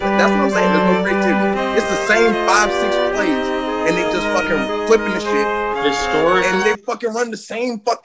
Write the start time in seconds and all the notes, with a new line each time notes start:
0.00 G3 G4 B4 D5
0.51 F#3 A4 C5
1.04 G3 G4 B4
1.53 C4 C5 D#5
1.82 A#3
2.06 A3 F4 F5
2.31 D#5
2.61 B3 G4 D5
3.12 C4 D#4 D#5
3.66 G#4
3.89 A#3
4.14 G#3
4.21 A#4
4.46 G3
4.67 G#3 G#4
4.97 A#4
5.23 G#4 C5
5.73 C#4 C#5 F5
6.01 C4
6.25 A#3 A#4 F#5